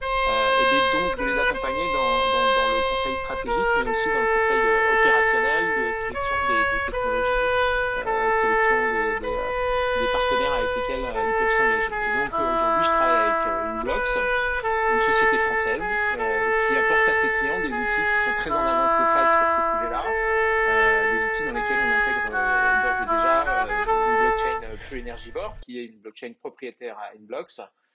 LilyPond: \new Staff \with { instrumentName = "oboe" } { \time 4/4 \tempo 4 = 78 c''4. b'8 c''2~ | c''8 ais'8 a'2. | cis''4 b'4. a'4. | b'2~ b'8 a'4 gis'8 |
e'2 b'4 a'4~ | a'8 gis'8 a'2 gis'4 | e'2 a'2 | gis'4 fis'4 e'8 fis'16 gis'16 a'4 | }